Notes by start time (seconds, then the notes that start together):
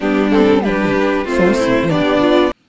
0.00 G3 B3 D4 G4
0.30 C4 A4
0.62 D4 G4 B4
1.24 A3 C4 F4 C5
1.58 E4
1.88 B3 D4 G4 D5
2.20 F4